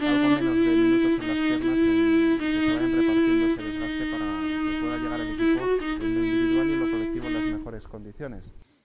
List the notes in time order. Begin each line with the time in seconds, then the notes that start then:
0.00 D4
0.39 E4
1.21 D#4
1.61 E4
2.39 D#4
2.78 E4
3.58 D#4
5.38 E4
5.59 F#4
5.80 D#4
6.00 E4
7.22 D#4